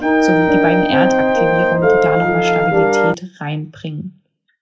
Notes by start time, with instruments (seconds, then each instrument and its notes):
0.00 tuba D#4, trombone D#4, horn A#4, trumpet G5
0.46 tuba D4
0.90 tuba C4, horn C5
1.34 tuba A#3
1.81 tuba A3, trumpet F5
2.23 tuba F3, horn A4
2.70 tuba G3, trombone D4, horn A#4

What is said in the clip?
sowie die beiden Erdaktivierungen, die da nochmal Stabilität reinbringen.